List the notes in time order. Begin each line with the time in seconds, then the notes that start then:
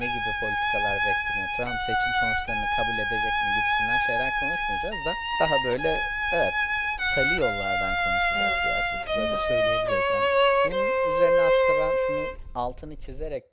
0.00 G#5
1.66 F#5
2.47 G#5
4.91 A#5
5.78 G#5
6.98 F#5
7.41 F5
9.06 D#5
9.88 C#5
10.71 C5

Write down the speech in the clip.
ne gibi politikalar bekleniyor? Trump seçim sonuçlarını kabul edecek mi gibisinden şeyler konuşmayacağız da daha böyle evet tali yollardan konuşacağız Evet, siyaseti aynen böyle öyle. söyleyebiliriz yani. Bunun üzerine aslında ben şunu altını çizerek